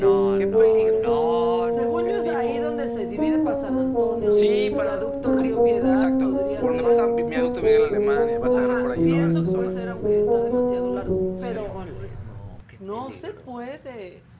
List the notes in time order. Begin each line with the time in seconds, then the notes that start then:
0.00 G3
0.52 A3
1.04 A#3
3.18 D#4
3.43 C#4
3.68 C4
3.94 A#3
4.21 G#3
4.71 C#4
5.25 C4
5.56 A#3
5.81 C4
6.31 C#4
6.61 B3
6.82 A#3
7.34 B3
7.62 A3
7.90 G#3
8.16 A#3
8.42 B3
8.96 E3
9.45 F#3
10.02 G#3
10.27 A#3
10.50 B3
11.08 F#3